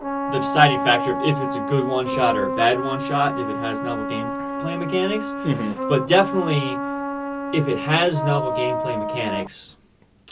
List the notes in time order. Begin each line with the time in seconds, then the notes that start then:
0.00 C#4
2.02 C4
2.72 C#4
5.75 C4
6.08 C#4
8.10 D#4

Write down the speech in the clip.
the deciding factor of if it's a good one shot or a bad one shot if it has novel gameplay mechanics, mm-hmm. but definitely if it has novel gameplay mechanics,